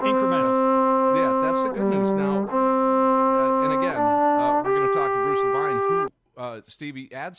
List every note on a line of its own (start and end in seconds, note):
0.00 1.75 C4
1.75 2.47 G3
2.50 3.93 C4
3.94 4.64 D4
4.64 6.07 G4